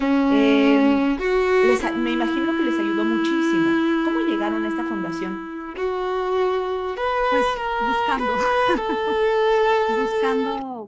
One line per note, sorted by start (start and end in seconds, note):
0.00 1.19 C#4
1.19 1.79 F#4
1.81 5.75 E4
5.77 6.96 F#4
6.96 7.56 B4
7.56 8.17 A#4
8.19 8.76 B4
8.76 10.58 A4